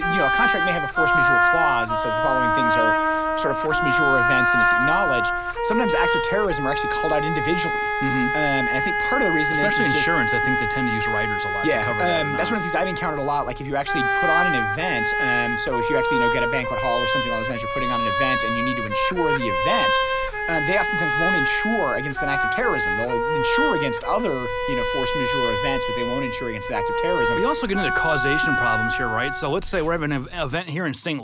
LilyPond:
\new Staff \with { instrumentName = "oboe" } { \time 4/4 \tempo 4 = 65 g'4 f'4 dis'2 | f'2 ais'4 gis'4~ | gis'1~ | gis'2. g'4 |
gis'4 ais'4 c''4 cis''4~ | cis''8 c''16 ais'16 c''4 gis'2 | fis'8 gis'8 ais'4 b'2~ | b'4 ais'4 fis'2 | }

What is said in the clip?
you know, a contract may have a force majeure clause that says the following things are sort of force majeure events and it's acknowledged. Sometimes acts of terrorism are actually called out individually. Um, and I think part of the reason Mm-hmm. Especially is, is just- insurance, I think they tend to use riders a lot yeah, to cover that. um, that's one of the things I've encountered a lot. Like if you actually put on an event, um, so if you actually you know get a banquet hall or something along those lines, you're putting on an event and you need to insure the event. Um, they oftentimes won't insure against an act of terrorism. They'll insure against other you know force majeure events, but they won't insure against an act of terrorism. We also get into causation problems here, right? So let's say we're having an event here in St.